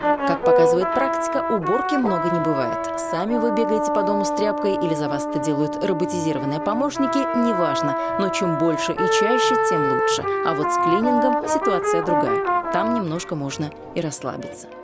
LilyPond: \new Staff \with { instrumentName = "trombone" } { \time 4/4 \tempo 4 = 147 d'8 cis'8 b4 e'2 | fis'4 e'2. | d'1~ | d'1~ |
d'4 e'2.~ | e'2 a'2~ | a'4 g'4 f'4 d'4 | dis'8 g'8 gis'8 d'8 g'8 f'8 e'4 | }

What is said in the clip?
Как показывает практика, уборки много не бывает. Сами вы бегаете по дому с тряпкой или за вас это делают роботизированные помощники, неважно. Но чем больше и чаще, тем лучше. А вот с клинингом ситуация другая. Там немножко можно и расслабиться.